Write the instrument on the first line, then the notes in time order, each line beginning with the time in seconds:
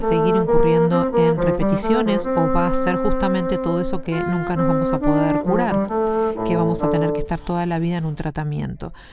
bassoon
0.00 A3
0.45 A#3
0.90 C4
1.12 A#3
1.36 F3
1.59 G3
1.81 A3
2.05 F3
2.23 C4
4.10 F4
4.55 C4
5.00 D4
5.44 F3
5.69 G3
5.88 A3
6.35 A2
6.78 D3